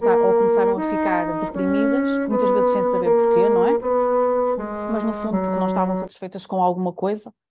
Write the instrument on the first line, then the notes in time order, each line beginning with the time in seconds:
bassoon
0.00 A#3
0.76 D#4
1.53 C#4
2.29 B3
3.03 A#3
3.81 B3
4.56 G#3
5.31 F#3